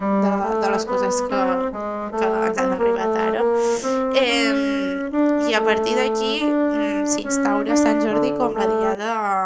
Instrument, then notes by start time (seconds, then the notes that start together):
bassoon
0.00 G3
0.41 A3
0.86 B3
1.29 C4
1.72 G#3
2.11 A3
2.55 C4
2.78 A#3
2.98 A3
3.36 A#3
3.82 C4
4.26 C#4
5.11 D4
5.54 A3
6.37 D4
7.23 C#4
7.67 D4
8.09 D3
8.53 A3